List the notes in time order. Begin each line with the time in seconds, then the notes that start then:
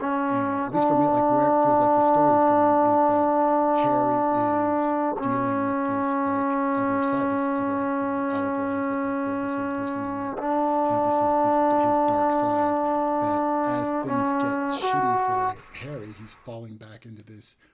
0.00 C#4
0.71 D4
5.18 C#4
10.38 D4
14.06 C#4
14.81 F#4